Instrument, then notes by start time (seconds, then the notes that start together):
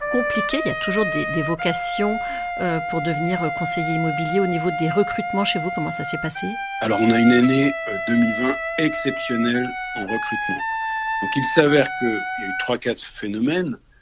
trumpet
0.00 D5
0.49 D#5
1.58 F5
6.34 G5
6.89 F5
7.42 E5
9.52 F#5
10.07 G#5
10.58 A5
11.66 F#5